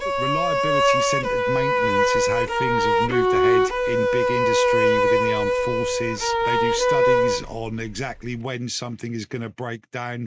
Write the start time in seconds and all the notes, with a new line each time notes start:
0.00 C#5
1.23 B4
2.47 A#4
3.10 F#4
3.69 B4
6.19 A#4
6.78 B4